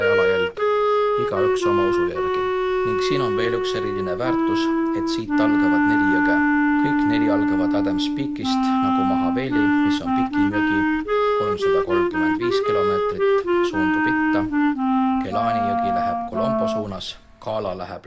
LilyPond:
\new Staff \with { instrumentName = "clarinet" } { \time 4/4 \tempo 4 = 114 ais'4 gis'4. fis'8 f'4 | fis'1 | e'2 d'2~ | d'1 |
c'2 d'4 c'8 d'8 | dis'4 gis'4 g'8 f'8 dis'8 f'16 g'16 | gis'4 g'8 f'8 dis'4. d'8 | c'4 ais2 a4 | }